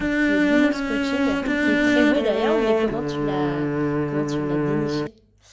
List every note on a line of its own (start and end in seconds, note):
0.00 0.72 D4
0.72 1.45 C#4
1.46 2.15 D4
2.15 2.88 A3
2.90 5.07 D3